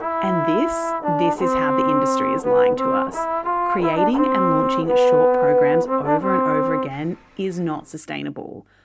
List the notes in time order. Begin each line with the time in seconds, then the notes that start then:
0.00 E4
1.02 D4
1.39 C4
2.42 B3
2.76 C4
3.13 E4
3.45 F4
3.82 E4
3.94 D4
4.16 C4
4.85 B3
5.86 C4
6.05 D4
6.21 C4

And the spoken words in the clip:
And this, this is how the industry is lying to us. Creating and launching short programs over and over again is not sustainable